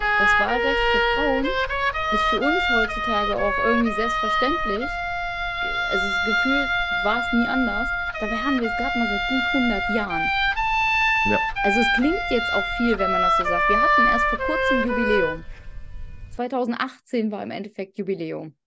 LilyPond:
\new Staff \with { instrumentName = "oboe" } { \time 4/4 \tempo 4 = 125 gis'4 ais'2 c''8 cis''8 | dis''4 f''4 dis''4 cis''4 | dis''2 f''2~ | f''1~ |
f''4 dis''4 f''2~ | f''4 g''4 a''2 | g''4 f''2 e''4 | d''2 c''4 b'4 | }